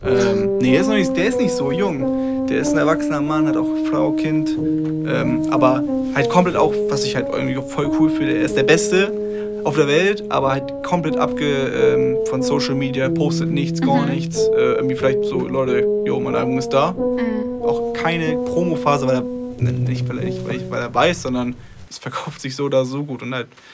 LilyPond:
\new Staff \with { instrumentName = "tuba" } { \time 4/4 \tempo 4 = 92 g4 c'4 b4 c'4 | d'4 dis'2 dis4 | dis'8 d'8 c'8 ais8 gis4 cis'4 | dis'4 gis2. |
cis'4 b4 a4 b4 | e2 a4 gis8 fis8 | gis4 ais4 b4 ais4 | b2 b,4 fis4 | }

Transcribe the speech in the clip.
Ähm, nee, der ist, noch nicht, der ist nicht so jung. Der ist ein erwachsener Mann, hat auch Frau, Kind. Ähm, aber halt komplett auch, was ich halt irgendwie voll cool finde, er ist der Beste auf der Welt, aber halt komplett abge ähm, von Social Media, postet nichts, gar Mhm. nichts. Äh, irgendwie vielleicht so, Leute, jo, mein Album ist da. Mhm. Auch keine Promo-Phase, weil er ne, nicht, weil er, nicht weil, ich, weil er weiß, sondern es verkauft sich so oder so gut und halt